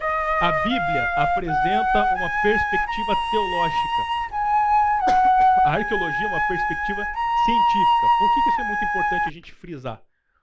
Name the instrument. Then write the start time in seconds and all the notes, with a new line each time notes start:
flute
0.00 D#5
0.69 F5
1.46 F#5
2.14 G#5
2.86 A#5
4.31 G#5
5.00 F#5
5.72 G#5
7.14 A#5
8.56 G#5